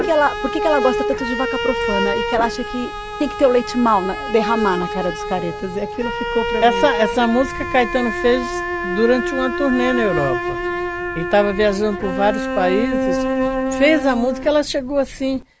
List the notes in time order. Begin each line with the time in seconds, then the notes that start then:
0.00 G#4
1.17 A#4
2.42 G#4
6.01 A#4
7.19 F4
12.02 C4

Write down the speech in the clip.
que ela, por que, que ela gosta tanto de vaca profana e que ela acha que tem que ter o leite mal, na- derramar na cara dos caretas. E aquilo ficou pra mim. Essa música Caetano fez durante uma turnê na Europa. Ele estava viajando por vários países, fez a música, ela chegou assim,